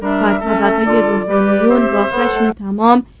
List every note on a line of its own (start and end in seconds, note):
0.00 0.42 G3
0.00 0.41 D4
0.00 0.39 A#4
0.00 0.85 E5
0.39 0.82 A3
0.39 0.83 C#4
0.39 1.24 A4
0.82 1.25 D3
0.82 1.27 F4
0.82 1.69 D5
1.26 1.67 G3
1.26 2.11 G4
1.26 1.69 B4
1.67 2.10 C4
1.67 2.52 C5
1.67 2.11 E5
2.11 2.32 B3
2.11 2.52 A4
2.11 2.52 F#5
2.33 2.52 A3